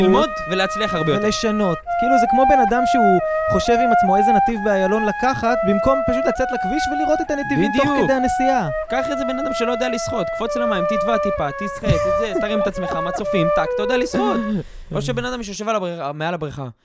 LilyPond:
\new Staff \with { instrumentName = "flute" } { \time 4/4 \tempo 4 = 132 dis''1 | f''4 g''4 f''4 dis''4 | f''4 g''4 gis''2 | e''2 fis''2 |
gis''2 fis''4 dis''8 e''8~ | e''2. d''4~ | d''4 cis''4 d''4 e''8 d''8 | cis''4 d''4 b'4 cis''4 | }